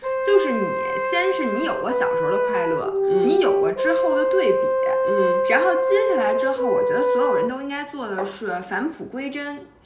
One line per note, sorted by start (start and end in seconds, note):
0.02 1.87 C5
1.87 2.81 B4
2.82 3.75 G4
3.75 6.56 C5
6.56 7.50 B4